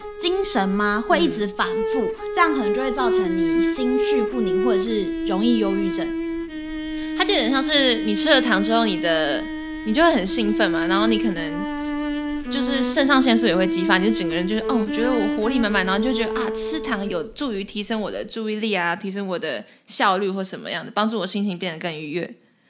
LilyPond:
\new Staff \with { instrumentName = "viola" } { \time 4/4 \tempo 4 = 111 gis'2. a'4 | gis'4. fis'8 e'4 gis'4 | fis'4 e'2. | dis'1~ |
dis'2. e'4~ | e'4 d'2 b4 | e'2. a8 d'8~ | d'8 cis'8 a2. | }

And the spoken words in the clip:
精神吗，会一直反复，嗯、这样可能就会造成你心绪不宁，或者是容易忧郁症。它就有点像是你吃了糖之后，你的你就会很兴奋嘛，然后你可能就是肾上腺素也会激发，你就整个人就是哦，我觉得我活力满满，然后就觉得啊，吃糖有助于提升我的注意力啊，提升我的效率或什么样的，帮助我心情变得更愉悦。